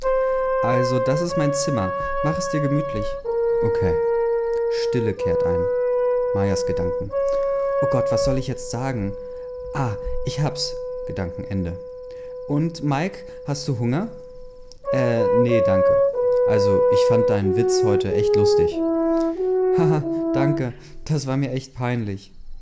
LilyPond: \new Staff \with { instrumentName = "horn" } { \time 4/4 \tempo 4 = 93 c''2 cis''2~ | cis''4 ais'2. | b'2. cis''4~ | cis''4 b'2.~ |
b'1~ | b'2. cis''8 b'8 | cis''4 b'2 fis'4 | gis'4 e'4 fis'4 e'4 | }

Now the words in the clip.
Also, das ist mein Zimmer. Mach es dir gemütlich. Okay. Stille kehrt ein. Mayas Gedanken. Oh Gott, was soll ich jetzt sagen? Ah, ich hab's. Gedankenende. Und Mike, hast du Hunger? Äh, nee, danke. Also, ich fand deinen Witz heute echt lustig. Haha, danke, das war mir echt peinlich.